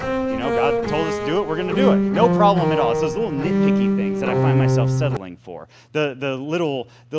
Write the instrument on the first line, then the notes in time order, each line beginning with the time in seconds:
double bass
0.00 C4
0.41 A#3
0.85 G#3
1.73 G3
2.17 F3
2.58 D#3
3.42 G3
4.29 C3